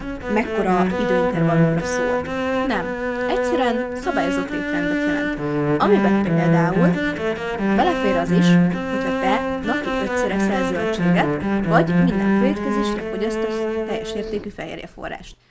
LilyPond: \new Staff \with { instrumentName = "cello" } { \time 4/4 \tempo 4 = 134 cis'8 b8 a8 fis8 b4 e4 | b4 c'4 b2~ | b4 cis'4 d'2 | d4 g4 e4 f8 d'8 |
a8 ais8 g8 c'4 f4 c'8~ | c'4. d'8 c'8 b8 g8 c'8 | a8 f8 d8 g8 e8 f8 g4 | gis4 a2. | }